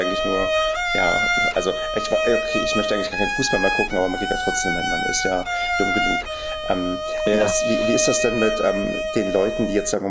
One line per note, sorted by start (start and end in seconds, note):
0.00 0.75 D#5
0.75 1.53 F5
1.54 3.10 D#5
3.11 3.89 G#5
3.89 5.45 F#5
5.45 6.23 F5
6.25 9.95 D#5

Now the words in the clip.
eigentlich nur, ja, also ich war, okay, ich möchte eigentlich gar keinen Fußball mehr gucken, aber man geht ja trotzdem hin, man ist ja dumm genug. Ähm, ja. wie, ist, wie, wie, ist das denn mit ähm, den Leuten, die jetzt, sagen wir